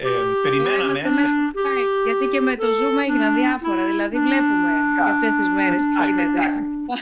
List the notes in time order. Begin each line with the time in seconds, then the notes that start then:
0.03 G4
1.01 D4
1.54 G4
2.57 A4
3.05 D4
3.61 E4
4.10 D4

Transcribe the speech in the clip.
περιμέναμε... Τώρα μέσα στο Skype, γιατί και με το Zoom έγιναν διάφορα. Δηλαδή βλέπουμε yeah. και αυτές τις μέρες τι γίνεται.